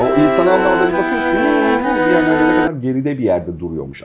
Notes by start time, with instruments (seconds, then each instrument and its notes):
0.00 cello C4 E4, saxophone G4, clarinet E5
0.45 saxophone A4, clarinet F#5
0.90 cello B3, saxophone B4, clarinet G5
1.36 cello A3
1.79 cello B3 D#4, clarinet F#5
2.25 saxophone A4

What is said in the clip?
O insan anlamada bir bakıyoruz ki uuu yani hani ne kadar geride bir yerde duruyormuş